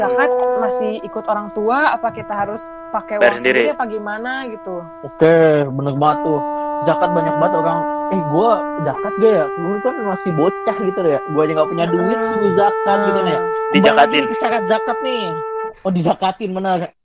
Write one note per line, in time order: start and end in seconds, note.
0.00 0.94 B3
0.94 6.02 E4
6.02 8.93 D4
8.95 11.85 G4
11.86 15.73 A4